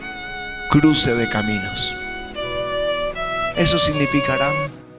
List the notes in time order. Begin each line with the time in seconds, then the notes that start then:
0.00 F#5
2.35 D5
3.15 E5
3.54 D5
3.92 C#5